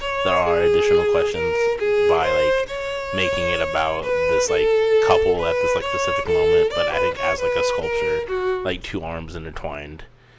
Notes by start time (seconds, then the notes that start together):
0.00 C#5
0.44 G#4
1.33 A#4
1.79 G#4
2.21 C5
2.67 C#5
4.02 B4
4.47 A4
5.39 B4
5.80 C#5
6.26 A4
6.70 D5
6.92 B4
7.15 C#5
7.38 B4
7.81 A#4
8.28 F#4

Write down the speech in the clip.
there are additional questions by like making it about this like couple at this like specific moment. But I think as like a sculpture, like two arms intertwined.